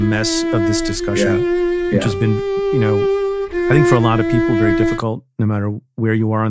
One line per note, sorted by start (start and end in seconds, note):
0.00 0.97 E4
0.97 1.97 F4
2.00 3.50 G4
3.52 4.00 F4
4.00 5.00 E4